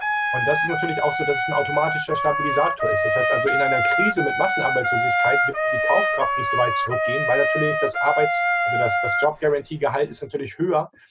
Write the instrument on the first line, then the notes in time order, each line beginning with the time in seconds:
trumpet
0.00 G#5
0.68 F#5
2.08 C#5
2.79 D#5
3.45 F5
4.16 F#5
4.83 F5
5.53 D#5
6.19 C#5
6.90 D#5
7.94 F5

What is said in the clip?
Und das ist natürlich auch so, dass es ein automatischer Stabilisator ist. Das heißt also, in einer Krise mit Massenarbeitslosigkeit wird die Kaufkraft nicht so weit zurückgehen, weil natürlich das Arbeits-, also das, das Job-Guarantee-Gehalt ist natürlich höher